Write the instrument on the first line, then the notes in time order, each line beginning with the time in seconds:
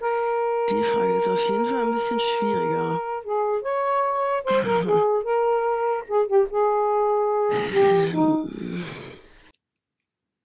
saxophone
0.00 A#4
3.23 G#4
3.62 C#5
4.44 C5
4.64 A#4
4.84 G#4
5.23 A#4
6.07 G#4
6.27 G4
6.50 G#4
7.70 G4
8.10 D#4